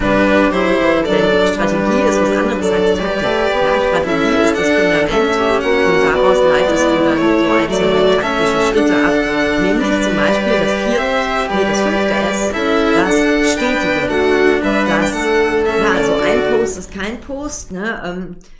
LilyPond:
<<
  \new Staff \with { instrumentName = "violin" } { \time 4/4 \tempo 4 = 115 b'4 c''4 d''4 b'4~ | b'4 d''2~ d''8. e''16~ | e''8. fis''4 e''4 fis''4 d''16~ | d''4.~ d''16 cis''4 d''4 e''16~ |
e''8. fis''2 d''4~ d''16~ | d''4 e''4 d''2 | e''4 fis''4 g''4 fis''4 | e''8 fis''16 g''16 fis''4 e''8 d''4. | }
  \new Staff \with { instrumentName = "viola" } { \time 4/4 g'2 a'4 g'4~ | g'4 a'8. b'2 a'16~ | a'2~ a'16 g'8 fis'4~ fis'16~ | fis'8. e'2 fis'4 a'16~ |
a'2~ a'8. b'4~ b'16~ | b'4 c''4 b'2 | a'2 b'4 fis'4 | b'4 a'2. | }
  \new Staff \with { instrumentName = "cello" } { \time 4/4 d'4 e'4 d'2~ | d'4.~ d'16 g'2 e'16~ | e'8. d'4 cis'2 b16~ | b4.~ b16 a2 cis'16~ |
cis'8. d'2. g'16~ | g'1 | e'4 d'2.~ | d'2 cis'4 fis'4 | }
  \new Staff \with { instrumentName = "bassoon" } { \time 4/4 g4 fis8 e8 fis4 g4~ | g4 fis4 g16 a8 b4 cis'16~ | cis'8. d'4 a4 ais4 b16~ | b8. gis4 a4 fis4 a16~ |
a8. d'4 d4 g4~ g16~ | g4 c'4 g2 | cis'4 d'4 b4 a4 | g4 a2 d4 | }
>>